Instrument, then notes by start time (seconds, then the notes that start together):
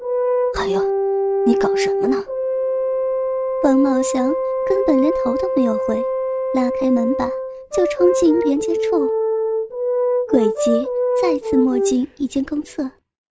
horn
0.00 B4
0.54 G4
2.26 C5
7.71 D5
7.97 C5
8.25 A#4
8.55 A4
9.70 B4
10.27 A4
10.55 D5
10.83 B4
11.41 A4
11.70 G4